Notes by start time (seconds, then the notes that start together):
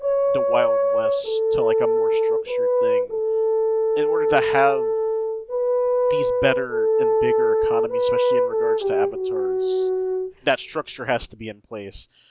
0.00 C#5
1.24 A4
2.46 B4
3.09 A4
5.48 B4
6.69 A4
7.90 B4
8.50 A4
8.80 G4
9.11 F#4